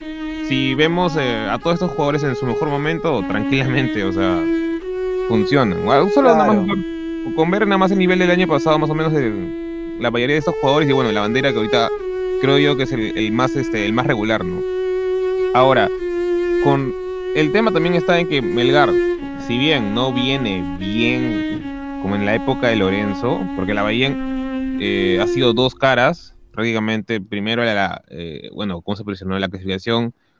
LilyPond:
\new Staff \with { instrumentName = "viola" } { \time 4/4 \tempo 4 = 75 dis'4 cis'4 gis'2 | cis'8 dis'8 e'4 fis'4 gis'4 | e'1~ | e'4 a'4 gis'4 fis'4 |
e'2 fis'2 | f'4 fis'2 f'4 | cis'2 dis'4 cis'4~ | cis'2 c'4 f'4 | }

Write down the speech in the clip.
si vemos eh, a todos estos jugadores en su mejor momento, tranquilamente, o sea, funcionan. Solo nada más, con ver nada más el nivel del año pasado, más o menos, la mayoría de estos jugadores, y bueno, la bandera que ahorita creo yo que es el, más, este, el más regular, ¿no? Ahora, con el tema también está en que Melgar, si bien no viene bien como en la época de Lorenzo, porque la Bahía eh, ha sido dos caras, prácticamente primero la, eh, bueno, ¿cómo se posicionó la clasificación?